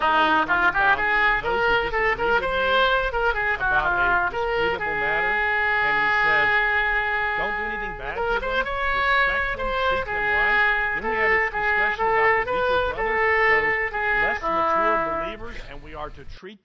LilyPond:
\new Staff \with { instrumentName = "oboe" } { \time 4/4 \tempo 4 = 125 dis'4 f'8 g'8 gis'4 ais'4 | a'8 ais'8 c''4. ais'8 gis'8 fis'8 | f'4 ais'4 gis'2~ | gis'1~ |
gis'4 ais'8 c''8 cis''2 | c''4 gis'2 a'4 | gis'4 a'4 b'4 a'4~ | a'4 gis'4 e'2 | }